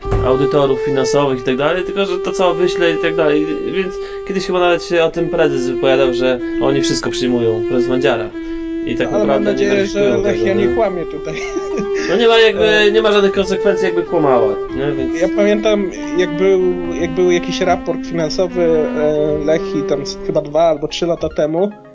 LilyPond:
\new Staff \with { instrumentName = "viola" } { \time 4/4 \tempo 4 = 94 g'4 a'4 g'2~ | g'1 | f'2 e'4 f'4~ | f'4 e'2. |
f'4 g'2. | f'8 g'8 a'4 g'4 e'4~ | e'4 d'4 c'2~ | c'4 b4 g2 | }